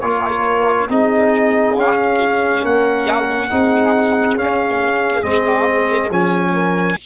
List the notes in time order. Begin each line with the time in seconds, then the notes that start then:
0.00 A#3 F4 A#4 C#5
0.89 C4 D#4 G#4 D#5
1.74 C#4 F5
2.62 A#3 A#4 F#5
3.50 C4 D#4 G#4
4.36 C#4 F5
5.22 G#3 C4 D#5
6.10 F3 C#4 G#5
6.53 A#4